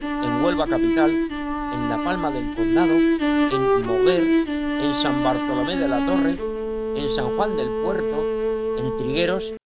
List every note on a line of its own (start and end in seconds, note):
0.01 0.65 D4
0.66 1.29 E4
1.29 2.56 D4
2.56 3.19 E4
3.19 3.50 D4
3.50 3.82 G4
3.85 4.16 F#4
4.16 4.46 E4
4.46 5.71 D4
5.71 6.35 C#4
6.38 9.57 A3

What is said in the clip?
en Huelva Capital, en La Palma del Condado, en Moguer, en San Bartolomé de la Torre, en San Juan del Puerto, en Trigueros